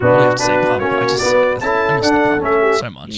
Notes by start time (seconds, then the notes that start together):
0.00 B2 B3 D4 F#4
0.38 B3 D4 F#4 B4
0.78 A#3 C#4 C#5
1.17 B3 D5
1.60 C#4 E4 A4 A5
2.01 D4 F#5
2.40 A3 C#4 E5
2.61 G4